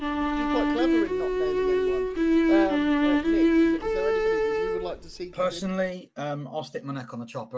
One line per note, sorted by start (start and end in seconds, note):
0.00 0.78 D4
0.78 1.05 E4
1.05 2.14 F#4
2.16 2.69 E4
2.69 3.23 D4
3.23 3.78 E4
3.81 4.90 A4